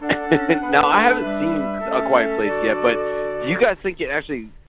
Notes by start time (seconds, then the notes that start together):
0.00 D4 A4 F#5
0.29 C#4
0.60 B3 B4
0.91 A3
1.20 G3 E5
1.79 A3 C#4 A4
2.40 D3 F#4 D5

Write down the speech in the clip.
have. now I haven't seen A Quiet Place yet, but do you guys think it actually